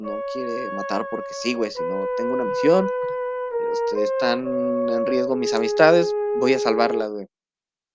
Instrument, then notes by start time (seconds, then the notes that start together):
horn
0.02 C#5
1.74 B4
3.51 A#4
3.95 C5
4.42 C#5
5.30 G#4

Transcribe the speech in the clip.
no quiere matar porque sí, güey. Sino, tengo una misión. Este, están en riesgo mis amistades. Voy a salvarlas, güey.